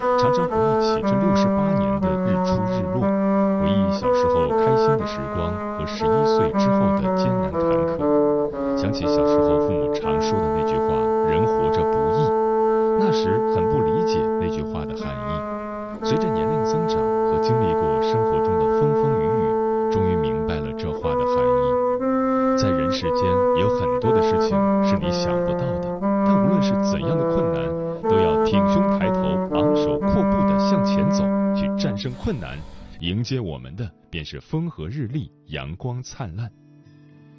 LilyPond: \new Staff \with { instrumentName = "bassoon" } { \time 4/4 \tempo 4 = 60 b8 a8 g4 fis4 g4 | b8 a8 gis4 a8 g8 fis8 e8 | d8 cis8 d4 a2~ | a2. gis4 |
a1~ | a4 b4 c'4 b4 | a8 g8 f4 g4 e4 | a8 g8 fis8 d8 g2 | }